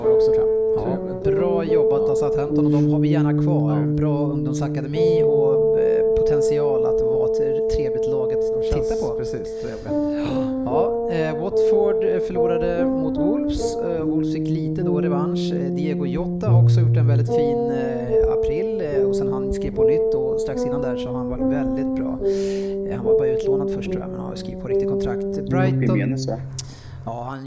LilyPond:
\new Staff \with { instrumentName = "tuba" } { \time 4/4 \tempo 4 = 73 a4 fis8 g8 a4 d4~ | d2 a2~ | a1 | d'8 c'8 ais4 a4 ais8 c'8 |
d'8 ais8 dis4 f2 | ais,4 ais4 a4 g4 | a4 b4 c'4 g4 | a8 g8 fis4 g4 c4 | }